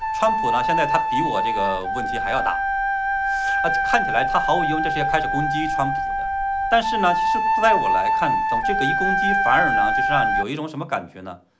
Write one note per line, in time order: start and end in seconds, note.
0.00 1.82 A5
1.83 6.81 G5
6.81 8.62 A5
8.62 10.43 G5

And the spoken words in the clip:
川普呢？现在他比我这个问题还要大，啊，看起来他毫无疑问这是要开始攻击川普的。但是呢，其实在我来看，等这个一攻击，反而呢，就是让有一种什么感觉呢？